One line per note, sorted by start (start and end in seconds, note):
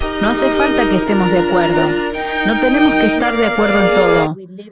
0.00 1.06 D#4
0.00 1.06 G4
0.00 2.67 A#4
0.00 1.05 D#5
1.06 2.14 D4
1.06 2.12 F4
1.06 2.13 A#5
2.12 2.66 D#4
2.12 3.21 D#4
2.12 3.20 G5
2.67 3.74 A#4
2.67 3.21 D#5
3.20 4.27 A#3
3.20 4.27 D5
3.20 4.27 F5
3.74 4.27 G#4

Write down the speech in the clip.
No hace falta que estemos de acuerdo. No tenemos que estar de acuerdo en todo,